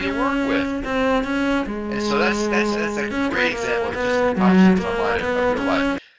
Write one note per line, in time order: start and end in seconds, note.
0.00 0.83 C#4
0.84 1.24 C4
1.24 1.65 C#4
1.66 3.10 G#3
3.10 3.31 C#4
3.34 3.51 B3
3.51 3.93 A#3
3.94 4.35 B3
4.36 4.77 F#3
4.77 5.19 A#3
5.19 5.57 B3
5.57 5.98 C#4